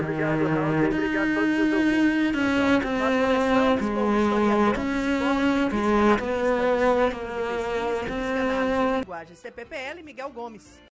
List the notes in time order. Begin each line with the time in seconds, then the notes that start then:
0.00 D#3
0.91 D#4
2.33 C#4
2.83 C4
3.80 G#3
4.75 C#4
5.71 G#3
6.19 B3
7.11 A#3
8.09 C4